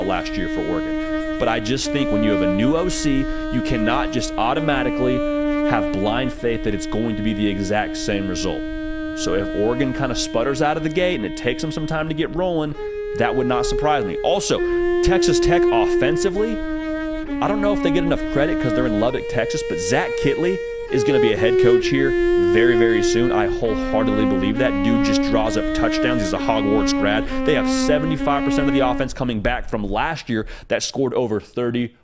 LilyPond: \new Staff \with { instrumentName = "viola" } { \time 4/4 \tempo 4 = 66 dis'2 d'4 dis'4~ | dis'4 d'2 dis'4~ | dis'1~ | dis'2 gis'2 |
f'2 dis'4 cis'4 | dis'4 ais'2 gis'8 fis'8 | f'2 c'4 cis'4 | dis'4 cis'4 c'4 cis'4 | }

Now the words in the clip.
last year for Oregon, but I just think when you have a new OC, you cannot just automatically have blind faith that it's going to be the exact same result. So if Oregon kind of sputters out of the gate and it takes them some time to get rolling, that would not surprise me. Also, Texas Tech offensively, I don't know if they get enough credit because they're in Lubbock, Texas, but Zach Kittley is going to be a head coach here very, very soon. I wholeheartedly believe that. Dude just draws up touchdowns. He's a Hogwarts grad. They have 75% of the offense coming back from last year that scored over 30